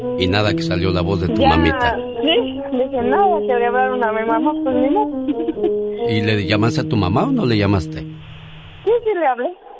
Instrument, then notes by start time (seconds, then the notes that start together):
tuba
0.00 B3
0.44 E3
1.29 E4
1.49 D#4
1.67 C#4
1.92 B3
2.14 A#3
2.35 C4
2.55 C#4
2.99 G#3
4.26 D#4
4.71 D4
5.11 C4
5.32 A#3
5.55 G#3
5.98 A#3
6.40 D#3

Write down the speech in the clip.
y nada que salió la voz de tu ya, mamita? Sí, dice, nada, que le hablaron a mi mamá, pues ni. ¿Y le llamaste a tu mamá o no le llamaste? Sí, sí le hablé.